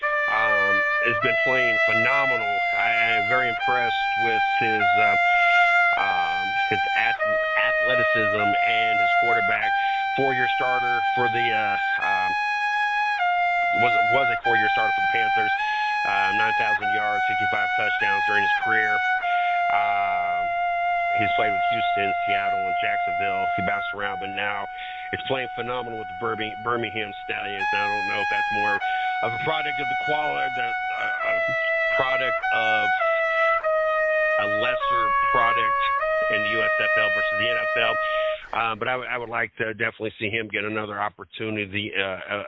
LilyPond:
\new Staff \with { instrumentName = "trumpet" } { \time 4/4 \tempo 4 = 50 d''4 e''4 f''4 g''4 | f''4 g''4 dis''4 f''4 | g''2 gis''4 f''4 | g''4 gis''4 fis''4 gis''8 fis''8 |
f''1 | fis''2. gis''4 | fis''2 e''4 fis''8 e''8 | dis''4 cis''4 dis''2 | }